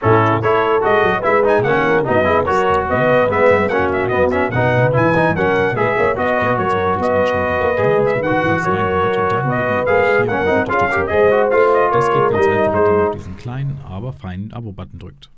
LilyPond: <<
  \new Staff \with { instrumentName = "trumpet" } { \time 4/4 \tempo 4 = 146 a'4 cis''4 dis''4 e''8 gis''8 | fis''4 dis''4 cis''4 dis''4 | e''4 fis''8 e''8 dis''8 e''8 fis''4 | gis''4 fis''4 e''4 dis''4 |
cis''4 dis''2~ dis''8 e''8 | fis''4 cis''2 dis''4 | f''4 fis''4 f''4 dis''4 | f''8 dis''8 cis''4 dis''4 c''4 | }
  \new Staff \with { instrumentName = "horn" } { \time 4/4 e'4 a'2 b'4 | cis''8 ais'8 fis'8 gis'8 ais'4 b'4~ | b'4 fis'2 b'4~ | b'4 ais'4 b'8 cis''8 dis''8 b'8 |
ais'4 b'2.~ | b'4 ais'2 b'4~ | b'4 ais'4 gis'8 ais'8 c''4~ | c''4 ais'2 gis'4 | }
  \new Staff \with { instrumentName = "trombone" } { \time 4/4 cis'4 e'4 fis'4 e'8 dis'8 | cis'4 dis'8 e'8 fis'2 | b4 cis'4 b8 cis'8 dis'4 | e'8 dis'8 cis'4 gis'4 fis'4~ |
fis'2. gis'4 | fis'1 | gis'4 cis'8 dis'8 f'8 g'8 gis'8 fis'8 | f'2 dis'2 | }
  \new Staff \with { instrumentName = "tuba" } { \time 4/4 a,4 a4 gis8 fis8 gis4 | ais4 b4 fis4 b4 | gis4 ais4 b4 b,4 | e4 fis4 gis8 ais8 b4 |
fis4 b4. ais8 gis4 | dis8 e8 fis2 b4 | ais8 gis8 ais8 c'8 cis'4 gis4 | a4 ais8 gis8 g4 gis4 | }
>>